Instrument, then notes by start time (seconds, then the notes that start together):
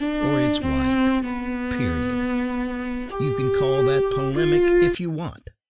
viola
0.00 D4
0.61 C4
1.23 B3
3.10 G4
4.35 F4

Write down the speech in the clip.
or it's white. Period. You can call that polemic if you want